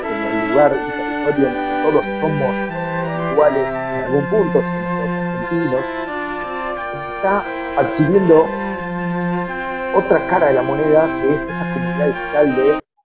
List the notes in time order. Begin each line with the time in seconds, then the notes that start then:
0.00 C#4 E4 A4 E5
0.67 D4 F#5
1.34 B3 G4 G5
2.01 G3 G4 B4
2.68 E3 C5 A5
3.04 D5 A#5
3.18 C6
3.37 C3 E5 A#5
3.73 A5
4.04 F3 F4 C5
5.42 F4
5.76 E4
6.06 D4 D5
6.43 C4
6.75 A#3 G5
7.43 E4 C5
8.11 A3 F4 A5
8.44 G3
8.79 F3
9.47 C4 G5
10.13 C3 E4
11.47 F3 F4 G#5
12.13 A#3 C#5 G5
12.47 C4 D#4 D#5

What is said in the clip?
como lugar y territorio en el que todos somos iguales en algún punto, somos todos argentinos, está adquiriendo otra cara de la moneda, que es esa comunidad digital de